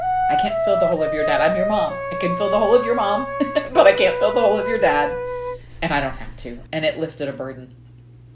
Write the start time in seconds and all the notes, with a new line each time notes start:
0.00 F#5
0.47 E5
0.95 D#5
1.88 C#5
3.72 B4